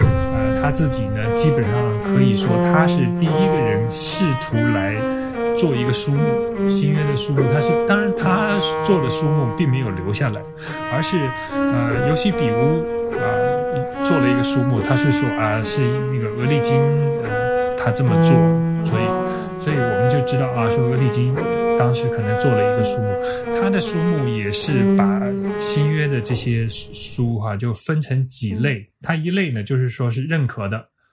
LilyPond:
\new Staff \with { instrumentName = "double bass" } { \time 4/4 \tempo 4 = 73 c'4. ais8 gis8 g8 f4 | dis4 dis'8 d'8 c'8 ais8 gis8 ais8 | g8 gis8 ais4 dis2~ | dis4 dis'4 cis'8 b8 ais4 |
b4 cis'4 d'4 gis4 | ais4 b4 e4 fis4 | b4 ais8 gis8 ais4 b4~ | b8 ais8 gis4 g4 gis4 | }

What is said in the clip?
呃，他自己呢，基本上可以说他是第一个人试图来做一个书目。嗯新约的书目，他是当然他做的书目并没有留下来，而是呃尤西比乌啊、做了一个书目，他是说啊、是那个俄利金啊、他这么做的，所以哦。所以我们就知道啊，说俄利金呃当时可能做了一个书目，他的书目也是把新约的这些书哈、就分成几类，它一类呢就是说是认可的。